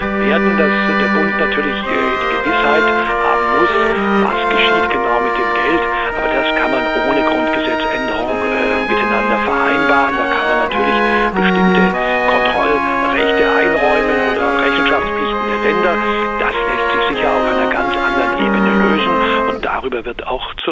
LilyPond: <<
  \new Staff \with { instrumentName = "oboe" } { \time 4/4 \tempo 4 = 98 d''2. dis''4 | f''4 d''4. dis''8 f''4 | d''2 g''2~ | g''8 ais''4 gis''2 f''8~ |
f''8 fis''4 gis''4 ais''4 gis''8~ | gis''4. fis''4 gis''8 fis''8 f''8~ | f''8 dis''2~ dis''8 cis''4 | dis''4 f''4 dis''2 | }
  \new Staff \with { instrumentName = "trumpet" } { \time 4/4 b'2. c''4~ | c''4 ais'2 c''4 | ais'1~ | ais'4. gis'4 c''4 cis''8~ |
cis''4. b'4 ais'4 dis''8~ | dis''8 cis''4 dis''2 cis''8~ | cis''4 c''2 ais'4 | gis'8 fis'8 f'4 ais'4 c''4 | }
  \new Staff \with { instrumentName = "trombone" } { \time 4/4 g'1 | f'2 g'4 f'4~ | f'2 dis'2~ | dis'2~ dis'8 gis'4.~ |
gis'8 cis'8 dis'8 f'4 fis'4.~ | fis'8 f'4 ais'4 gis'4.~ | gis'2. f'4 | dis'4 cis'2 c'4 | }
  \new Staff \with { instrumentName = "cello" } { \time 4/4 g2. c'8 ais8 | a4 ais4 a8 g8 a4 | ais2 dis'2~ | dis'4. c'4 gis4 cis'8~ |
cis'8 ais4 gis4 fis4 b8~ | b8 cis'2 c'4 cis'8~ | cis'8 gis2~ gis8 ais4 | c'4 cis'4 g4 a4 | }
>>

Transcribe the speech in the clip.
werden, dass der Bund natürlich äh, die Gewissheit haben muss, was geschieht genau mit dem Geld. Aber das kann man ohne Grundgesetzänderung äh, miteinander vereinbaren. Da kann man natürlich bestimmte Kontrollrechte einräumen oder Rechenschaftspflichten der Länder. Das lässt sich sicher auf einer ganz anderen Ebene lösen und darüber wird auch zu